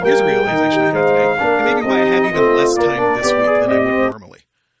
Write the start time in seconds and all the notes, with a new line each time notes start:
0.00 G3 A#3 A#4 G5
0.28 G#4
0.45 D#3 D#4 A#4
0.72 G4
0.91 G#3 C5 F5
1.38 A#3 D4 A#4
1.61 G#4
1.80 C4 G4 D#5
1.86 D#4
2.31 A3 C4 F4
2.75 A#3 D5
2.97 D4 A#4
3.19 B3 G4 D5
3.46 G#4
3.65 C4 G4 D#5
3.89 C5